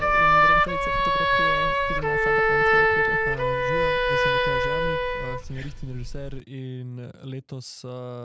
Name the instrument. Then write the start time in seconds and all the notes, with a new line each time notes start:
oboe
0.00 D5
0.67 C#5
2.02 A4
3.38 B4